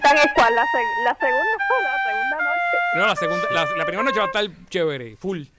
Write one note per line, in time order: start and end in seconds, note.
0.00 0.34 G#5
0.34 1.15 A#5
1.19 1.58 A5
1.58 2.37 G5
2.37 3.15 F5
3.15 3.96 D5
3.97 4.37 C5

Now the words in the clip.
capitán es cuál? La, seg- la segunda la segunda noche. No, la segunda, la, la primera noche va a estar chévere, full.